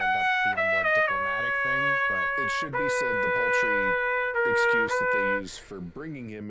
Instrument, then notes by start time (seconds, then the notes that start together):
trumpet
0.00 F#5
0.56 E5
0.84 D#5
1.07 C#5
2.73 B4
4.34 A#4
4.89 B4